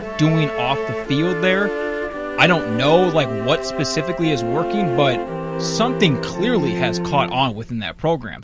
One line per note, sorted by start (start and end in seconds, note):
0.00 1.05 A3
0.00 1.05 A4
0.00 1.04 C#5
0.00 1.05 E5
1.04 2.11 D4
1.04 2.10 F4
1.04 2.10 A4
1.04 3.16 D5
2.11 3.15 B3
2.11 3.16 D4
2.11 4.20 G4
3.15 4.21 C4
3.15 7.39 C4
3.15 4.21 E5
4.20 5.26 A3
4.20 5.26 F4
4.20 5.27 F5
5.26 6.32 E3
5.26 6.31 G4
5.26 6.32 A#4
6.32 7.37 F3
6.32 7.39 F4
6.32 7.37 A4